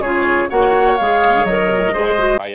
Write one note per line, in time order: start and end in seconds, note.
0.00 0.48 C#3
0.00 0.48 F4
0.00 0.49 G#4
0.00 0.49 C#5
0.48 0.99 A#3
0.48 0.96 F#4
0.48 1.93 C#5
0.48 0.97 F#5
0.97 1.44 G#3
0.97 1.48 G#4
0.97 1.45 F5
1.44 1.92 F#3
1.44 1.95 A#4
1.44 2.38 D#5
1.93 2.38 G#3
1.93 2.18 G#4
1.93 2.38 C5
2.18 2.38 F#4